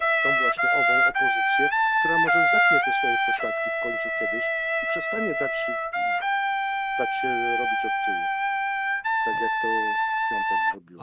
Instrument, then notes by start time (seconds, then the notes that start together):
trumpet
0.00 E5
0.57 F5
1.14 G5
1.71 A5
2.27 F5
2.82 G5
3.39 E5
5.92 F5
6.21 G5
9.04 A5